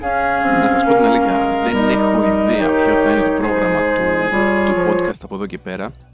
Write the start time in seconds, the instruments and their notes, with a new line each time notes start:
0.00 clarinet C#4, bassoon C#4, oboe G#4, flute F5
0.42 bassoon C4
0.84 bassoon A#3, oboe A#4
1.29 bassoon G#3
1.71 bassoon G3, clarinet D#4, flute D#5
2.58 bassoon D#3, oboe G4, flute C#5
3.40 bassoon G#3, oboe G#4, flute C5
4.29 bassoon G3, clarinet F4, flute C#5
4.74 bassoon F3